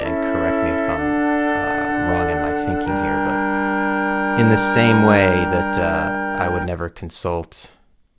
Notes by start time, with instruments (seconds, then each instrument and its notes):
0.00 bassoon C#4, clarinet E4, oboe A4, flute E5
0.96 bassoon D4, clarinet D4, flute F#5
1.90 bassoon D3
2.84 bassoon G3, oboe A#4, flute G5